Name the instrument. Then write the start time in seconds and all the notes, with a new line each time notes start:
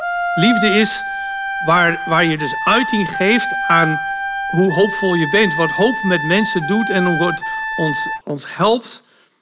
clarinet
0.00 F5
0.78 G5
2.37 A5
3.12 G5
4.68 A5
6.60 G5
7.40 A5